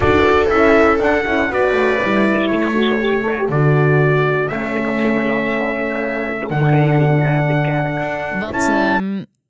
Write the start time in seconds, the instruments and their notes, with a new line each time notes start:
0.00 double bass D4, horn F#4, viola A4, trumpet D5
0.49 double bass C#4, horn E4, trumpet E5
0.98 horn D4, double bass D4, trumpet F#5
1.25 double bass C#4, horn E4
1.49 double bass B3, horn F#4, viola B4, trumpet D5
1.72 double bass A3
2.02 double bass G3, horn E4
2.46 double bass A3, viola A4, trumpet C#5
2.74 horn F#4
2.99 horn G4
3.22 horn A4
3.38 horn G4
3.49 double bass D3, horn F#4, trumpet D5
4.48 double bass A3, horn C#4, trumpet E5
6.50 double bass D3, horn D4, trumpet F#5
7.98 double bass D4
8.50 double bass C#4, horn E4, trumpet A5